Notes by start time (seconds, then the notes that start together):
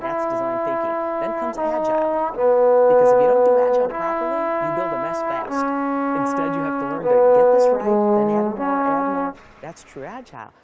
0.00 E4
1.55 D#4
2.33 B3
3.90 E4
5.46 C#4
7.01 B3
7.80 G#3
8.56 C#4